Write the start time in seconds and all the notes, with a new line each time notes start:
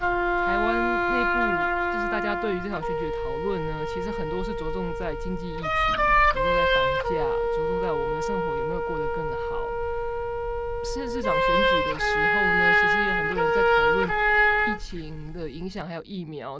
0.00 F4
2.80 A#4
5.62 D#5
5.97 D5
6.35 C5
7.04 A#4
11.23 C5
11.98 G#4
13.35 A#4
14.08 G#4